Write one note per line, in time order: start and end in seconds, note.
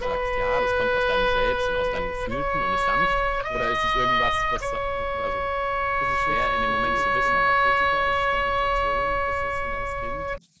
0.00 2.30 B4
2.30 3.44 C#5
3.44 4.59 D#5
4.60 10.37 C#5